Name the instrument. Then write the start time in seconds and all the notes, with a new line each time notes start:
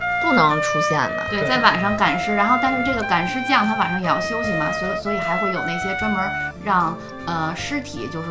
trumpet
0.00 F5
0.49 D5
1.01 D#5
2.02 F5
3.01 G5
4.03 D#5
5.04 E5
5.55 F#5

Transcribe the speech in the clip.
不能出现的。对，对在晚上赶尸，然后但是这个赶尸匠他晚上也要休息嘛，所以所以还会有那些专门让呃尸体就是